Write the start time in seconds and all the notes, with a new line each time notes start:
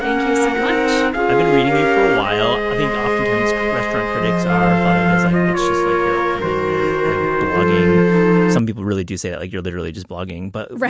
0.00 A#3 C#4 A#4 F#5
0.58 C4 D#4
1.12 C#4 F4 G#4 F5
1.67 G4 A#4
2.21 G#3 G#4 C5 D#5
4.19 F3
4.46 A4 F5
5.29 F4 D#5
5.54 A#3 A#4 C#5
6.40 D#3 F#4 C5
7.48 F4 A4
7.55 F3
8.08 D#4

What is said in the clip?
Thank you so much. I've been reading you for a while. I think oftentimes restaurant critics are thought of as like it's just like your opinion, you're like blogging. Some people really do say that like you're literally just blogging, but right.